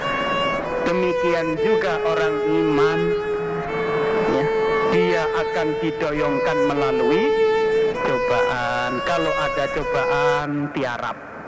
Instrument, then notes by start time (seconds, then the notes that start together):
violin
0.00 C#5
0.64 B4
1.55 A4
1.85 G#4
3.67 A4
6.15 B4
6.75 A4
7.94 B4
8.58 C#5
9.81 B4